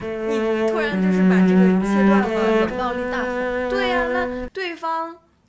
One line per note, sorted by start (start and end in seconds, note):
0.00 0.90 A3
0.92 1.81 F#3
1.81 2.23 G3
2.23 2.68 A3
2.69 4.48 B3